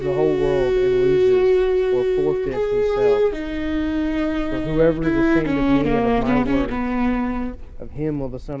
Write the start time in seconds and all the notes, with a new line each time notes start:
0.00 F#4
2.52 G#4
3.32 D#4
5.03 E4
5.45 C#4
5.84 A#3
6.25 B3
6.46 C#4
6.69 B3